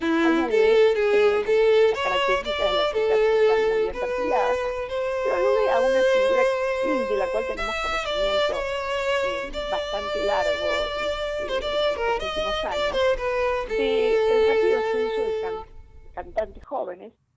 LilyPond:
\new Staff \with { instrumentName = "violin" } { \time 4/4 \tempo 4 = 123 e'4 a'4 gis'4 a'4 | cis''4 d''4 a'2 | b'2 c''2~ | c''2.~ c''8 e''8~ |
e''8 d''4 cis''2 d''8~ | d''2.~ d''8 c''16 d''16~ | d''8 ais'8 dis''4 d''8 c''8 b'4 | a'1 | }